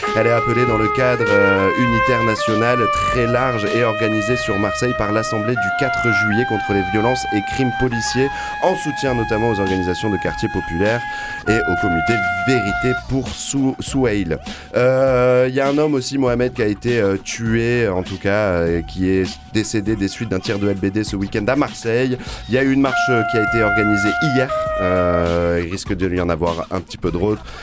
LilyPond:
\new Staff \with { instrumentName = "trumpet" } { \time 4/4 \tempo 4 = 76 gis'4. ais'8 c''4 d''4 | dis''2. f''4 | g''2 gis''2~ | gis''2~ gis''8 f''4.~ |
f''8 fis''2.~ fis''8~ | fis''1~ | fis''1~ | fis''4 f''2 dis''4 | }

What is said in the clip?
Elle est appelée dans le cadre unitaire national très large et organisé sur Marseille par l'Assemblée du 4 juillet contre les violences et crimes policiers en soutien notamment aux organisations de quartiers populaires et au comité Vérité pour Sou Souhail. Euh, Il y a un homme aussi, Mohamed, qui a été tué en tout cas, euh, qui est décédé des suites d'un tir de LBD ce week-end à Marseille. Il y a eu une marche euh, qui a été organisée hier. Euh, il risque de y en avoir un petit peu d'autres.